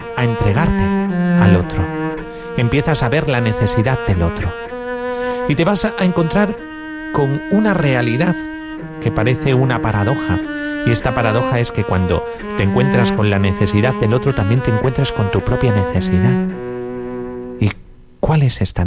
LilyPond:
\new Staff \with { instrumentName = "cello" } { \time 4/4 \tempo 4 = 109 ais4 g4 f4 dis4 | ais2 b4 ais8 gis8 | ais8 b4. ais2 | dis'1 |
dis2 dis'4 d'4 | c'4 ais4. gis8 g4 | gis2 cis'8 b8 ais4 | b4 fis4 b,2 | }